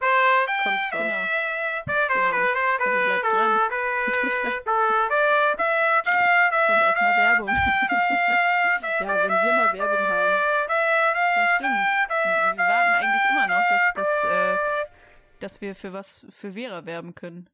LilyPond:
\new Staff \with { instrumentName = "trumpet" } { \time 4/4 \tempo 4 = 129 c''4 g''4 e''2 | d''8 c''8 b'8 c''8 b'4 a'4 | b'2 a'4 d''4 | e''4 f''4 e''4 f''4 |
g''4 f''2 e''8 d''8 | e''4 d''2 e''4 | f''4 g''4 e''4 f''4 | g''4 f''4 d''2 | }